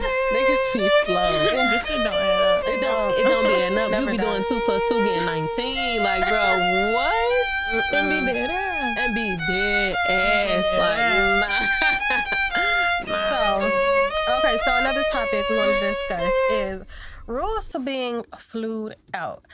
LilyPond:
\new Staff \with { instrumentName = "violin" } { \time 4/4 \tempo 4 = 115 c''4. d''8 dis''4 f''8 dis''8 | d''4 c''2. | ais'2. f''4~ | f''2 g''2 |
gis''2 fis''4 f''4 | dis''4 f''4 g''4 gis''8 g''8 | f''4 dis''4 cis''4 dis''4 | f''8 dis''8 cis''2 c''4 | }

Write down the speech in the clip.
niggas be slow. This shit don't add up. It don't. It don't be enough. Never You be doing two plus two, getting nineteen. Like, bro, what? And be dead ass. And be dead ass. dead like, ass. nah. nah. So, okay, so another topic we want to discuss is rules to being flewed out.